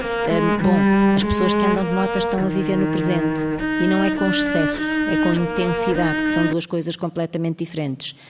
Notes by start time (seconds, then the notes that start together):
0.00 A#3
0.29 G#3
0.61 G3
1.22 G#3
1.78 A#3
2.40 D#3
3.59 D#4
4.16 D4
4.77 D#4
5.36 A#3
5.95 D#4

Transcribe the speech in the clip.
Hum, bom, as pessoas que andam de moto estão a viver no presente. E não é com excesso, é com intensidade, que são duas coisas completamente diferentes.